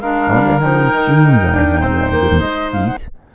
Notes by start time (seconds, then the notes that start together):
0.00 G#3 D4 A#4 F5
0.30 G3
0.59 F3 D#4 G5
0.92 D#3
1.22 D#4
1.52 D4
1.80 C4 C5
2.10 A#3
2.39 G#3 D#5
2.72 F5
2.85 F#5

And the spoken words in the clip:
I wonder how many jeans I had that I didn't seat.